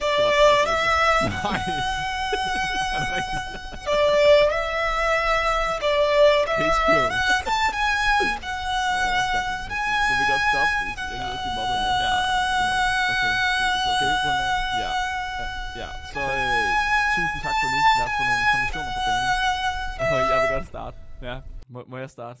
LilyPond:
\new Staff \with { instrumentName = "violin" } { \time 4/4 \tempo 4 = 93 d''4 e''4 fis''2~ | fis''2 d''4 e''4~ | e''4 d''4 e''4 fis''8 a''8 | gis''4 fis''2 gis''4~ |
gis''4 fis''2.~ | fis''1~ | fis''4 gis''2 a''4 | gis''4 fis''2 e''4 | }